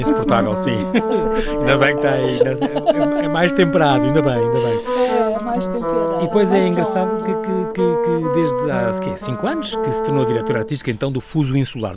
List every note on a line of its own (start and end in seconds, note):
0.00 0.24 A3
0.26 0.48 G3
0.48 0.96 F#3
0.96 1.43 A3
1.43 2.88 D3
2.91 3.39 D4
3.40 3.87 C#4
3.87 4.33 D4
4.33 4.81 A#3
4.84 5.07 B3
5.07 5.31 A3
5.33 5.54 G#3
5.54 5.78 F#3
5.80 6.28 E3
6.29 7.74 A3
7.76 8.20 A#3
8.20 8.69 B3
8.70 9.18 F#3
9.20 9.69 G#3
9.70 10.67 A3